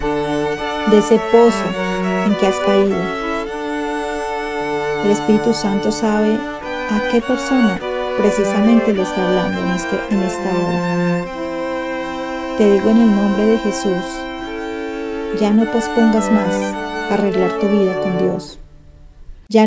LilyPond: <<
  \new Staff \with { instrumentName = "violin" } { \time 4/4 \tempo 4 = 104 fis''2 e''4 fis''8 e''8 | d''4 e''4 fis''2~ | fis''2.~ fis''8 g''8~ | g''8 fis''4 d''2 g''8~ |
g''4. a''2 g''8~ | g''1~ | g''2. fis''4 | e''8 fis''16 g''16 fis''4 e''8 d''4. | }
  \new Staff \with { instrumentName = "violin" } { \time 4/4 a'4 d''4 cis''2 | b'4 a'2.~ | a'2.~ a'8 b'8~ | b'8 cis''4 b'4. c''8 d''8~ |
d''8 c''2.~ c''8~ | c''1~ | c''4 a'2. | b'4 a'2. | }
  \new Staff \with { instrumentName = "saxophone" } { \time 4/4 d'4 a'2 ais'4 | fis'8 g'8 fis'8 e'8 d'2~ | d'1~ | d'8 cis'4 fis'4 g'4 d'8~ |
d'8 e'4 f'2 e'8~ | e'1~ | e'2. d'4~ | d'2 cis'4 fis'4 | }
  \new Staff \with { instrumentName = "cello" } { \time 4/4 d4 d'4 a8 g8 fis4 | b4 cis'4 d'2 | d2~ d8 d'4 b8~ | b8 ais4 b4 g8 a8 b8~ |
b8 c'8 ais8 a8 g8 f4 c'8~ | c'1~ | c'4 cis'2 d'4 | g4 a2 d4 | }
>>